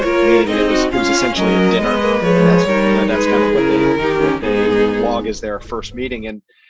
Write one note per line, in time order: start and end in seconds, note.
0.00 0.47 A#3
0.00 0.46 F4
0.00 0.49 A#4
0.00 0.44 C#5
0.46 0.91 C4
0.46 0.89 D#4
0.46 0.90 D#5
0.52 0.70 G#4
0.70 0.91 F#4
0.89 1.77 C#4
0.89 1.37 C#4
0.89 1.35 F4
0.89 1.35 F5
1.35 1.77 F#3
1.35 1.80 A#4
1.35 2.22 D#5
1.77 2.21 G#3
1.77 2.01 B3
1.77 2.65 B4
2.01 2.22 A#3
2.21 2.64 F3
2.21 2.66 G#3
2.21 3.10 C#5
2.64 3.08 G3
2.64 3.55 D#4
2.64 3.08 A#4
3.08 3.54 G#3
3.08 3.96 G#4
3.08 3.53 B4
3.54 3.97 C#3
3.54 3.99 E4
3.54 4.40 A#4
3.97 4.40 D#3
3.97 4.18 D#4
3.97 4.42 G4
4.18 4.40 C#4
4.40 5.28 G#2
4.40 5.29 B3
4.40 5.29 D#4
4.40 5.27 G#4